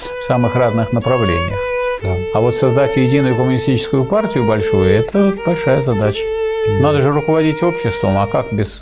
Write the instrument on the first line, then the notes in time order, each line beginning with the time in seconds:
violin
0.00 B4
1.01 C#5
1.49 B4
2.00 A4
4.13 A#4
4.59 A4
5.13 G4
5.36 A#4
5.91 A4
6.02 G4
6.13 A4
7.11 A#4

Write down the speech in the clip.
в самых разных направлениях. Да. А вот создать единую коммунистическую партию большую– это большая задача. Да. Надо же руководить обществом, а как без